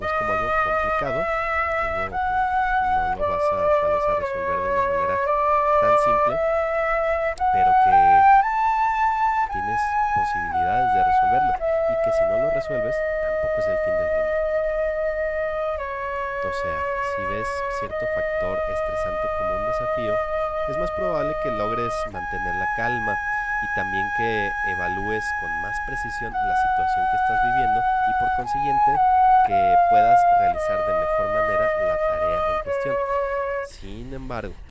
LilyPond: \new Staff \with { instrumentName = "flute" } { \time 4/4 \tempo 4 = 57 dis''4 e''4 fis''4 d''4 | cis''4 d''4 e''4 fis''8 g''8 | a''4 gis''4 fis''4 e''4 | dis''2. cis''4~ |
cis''4 dis''2.~ | dis''4 gis''2.~ | gis''4 fis''2 gis''8 fis''8 | f''4 dis''2 cis''4 | }